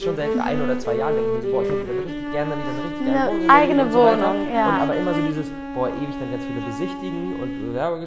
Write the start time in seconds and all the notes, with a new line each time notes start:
0.00 G3
0.18 A3
0.42 B3
0.84 A3
1.43 G3
1.86 F#3
2.06 D4
3.29 E4
3.69 D4
4.52 C#4
4.91 D4
5.33 C#4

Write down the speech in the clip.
schon seit ein oder zwei Jahren denke ich mir so, boah, ich habe wieder eine richtig gerne wieder eine richtig geile eine Wohnung. Eigene so Wohnung, ja. Und aber immer so dieses, boah, ewig dann ganz viele besichtigen und Bewerbungen